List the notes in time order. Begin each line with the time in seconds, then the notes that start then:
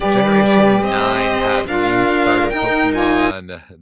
0.00 G3 G4 B4 D5
0.82 C4 C5 D#5
1.66 D4 F4 A#4 F5
2.50 D#4 G5
2.92 F4 G#5